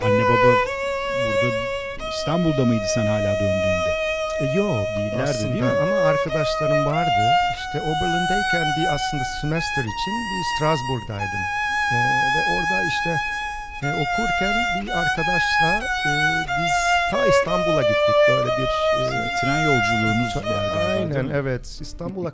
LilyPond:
\new Staff \with { instrumentName = "violin" } { \time 4/4 \tempo 4 = 91 b'4 cis''2 dis''4~ | dis''1~ | dis''8 cis''4 dis''4 f''4 fis''8~ | fis''2~ fis''8 gis''8 ais''4~ |
ais''4 gis''2.~ | gis''4 f''4. fis''8 gis''4 | fis''4 f''4 cis''8 dis''8 d''4 | dis''4 f''2 dis''4 | }